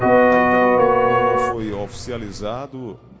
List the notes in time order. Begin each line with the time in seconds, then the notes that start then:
0.00 B3 F#4 B4 D#5
0.76 A#3 C#5